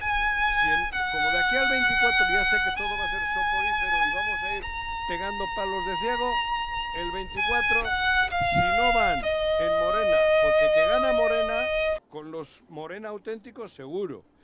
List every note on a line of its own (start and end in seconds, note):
0.00 0.91 G#5
0.91 2.76 F#5
2.76 4.60 G#5
4.62 7.36 A#5
7.36 7.82 G#5
7.84 8.30 F#5
8.30 9.22 F5
9.22 11.98 D#5